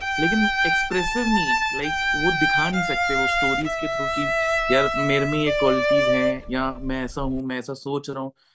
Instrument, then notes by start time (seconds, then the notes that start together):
violin
0.00 G5
0.90 A5
1.82 G5
2.72 F5
3.64 E5
5.46 D5